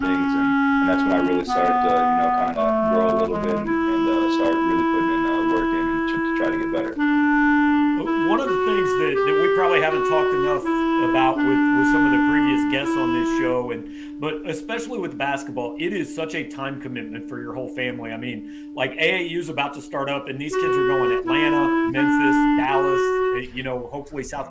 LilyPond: \new Staff \with { instrumentName = "clarinet" } { \time 4/4 \tempo 4 = 82 cis'2 b4. a8~ | a8 gis8 e'2.~ | e'4. d'4. e'8 fis'8~ | fis'8 g'4 fis'4 e'4 d'8~ |
d'4. e'4 d'4.~ | d'1~ | d'1 | fis'4 e'4 d'4 fis'4 | }